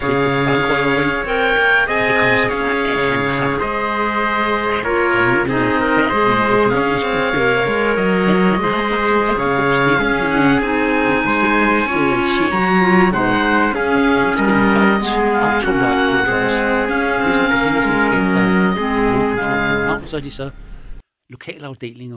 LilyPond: <<
  \new Staff \with { instrumentName = "oboe" } { \time 4/4 \tempo 4 = 96 f''2 g''4 gis''4 | f''4.~ f''16 dis''2 cis''16~ | cis''8. dis''2 f''4~ f''16~ | f''8. dis''2~ dis''16 f''4~ |
f''8 fis''8 gis''2. | ais''4 fis''4 f''4 dis''4~ | dis''8 f''8 fis''2 f''4~ | f''4 dis''2 f''4 | }
  \new Staff \with { instrumentName = "trumpet" } { \time 4/4 cis''2. dis''4 | cis''4.~ cis''16 c''2 ais'16~ | ais'8. gis'8 ais'8 c''4 cis''4~ cis''16~ | cis''4.~ cis''16 c''4~ c''16 cis''4 |
gis'2 c''4 cis''4~ | cis''4 c''4 gis'4 ais'4 | gis'4 fis'4 gis'2 | ais'2 gis'2 | }
  \new Staff \with { instrumentName = "clarinet" } { \time 4/4 gis'2 ais'4 gis'4~ | gis'2.~ gis'8. f'16~ | f'8. dis'4 gis'2 ais'16~ | ais'4.~ ais'16 gis'2~ gis'16 |
cis'4 dis'2 f'4 | fis'8 f'8 dis'4 cis'2 | b4 cis'4 gis4 cis'4~ | cis'2 c'4 gis4 | }
  \new Staff \with { instrumentName = "cello" } { \time 4/4 cis4 cis'4 c'8 ais8 c'4 | cis'8. cis4 gis2 ais16~ | ais8. c'4 gis4 cis'8 c'8 ais16~ | ais16 gis8 fis4 gis4~ gis16 cis4 |
cis'4 c'4 gis4 cis'4 | fis4 gis4 cis'4 g4 | gis4 ais4 c'4 cis'8 c'8 | ais8 gis8 fis4 gis4 cis4 | }
>>